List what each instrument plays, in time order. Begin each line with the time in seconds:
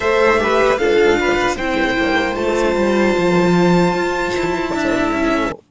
0.00 cello A3, viola A4, violin C5 E5
0.38 viola G4, violin B4
0.77 cello D4, viola F4, violin A4 F5
1.19 violin B4
1.56 cello C4, viola E4, violin C5 G5
1.98 cello A#3
2.34 cello A3, viola F4, violin A5
2.75 cello G3
3.18 cello F3
3.94 cello F4
4.35 cello E4
4.70 cello D4, viola E4, violin E5
5.12 cello C#4